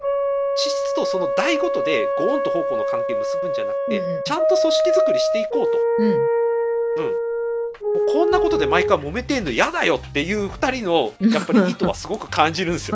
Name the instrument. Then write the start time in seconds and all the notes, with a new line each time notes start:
horn
0.00 C#5
4.36 D#5
5.51 A#4
7.80 G#4